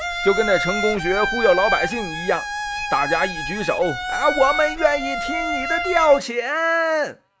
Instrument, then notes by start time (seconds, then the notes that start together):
violin
0.00 F5
0.98 G5
1.89 G#5
3.81 F#5
4.77 F5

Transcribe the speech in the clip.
就跟那成功学忽悠老百姓一样，大家一举手啊，我们愿意听你的调遣。